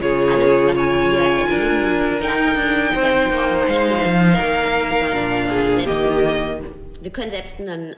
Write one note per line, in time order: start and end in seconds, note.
0.00 1.46 C#3
0.00 2.20 F4
0.00 0.74 G#4
0.00 0.74 C#5
0.74 1.47 C#5
0.74 2.22 G#5
1.48 2.21 D4
1.48 2.93 A#4
2.21 2.55 D#4
2.21 5.14 D#4
2.21 3.68 G5
2.55 2.91 D4
2.93 3.30 C4
2.93 4.35 C5
3.30 3.66 A#3
3.67 4.04 G#3
3.67 5.86 F5
4.04 4.39 F3
4.35 5.12 A#3
4.35 5.45 A#4
5.12 5.85 A#2
5.12 5.86 D4
5.48 5.84 G#4
5.84 6.63 D#3
5.84 6.59 A#3
5.84 6.57 G4
5.84 6.59 D#5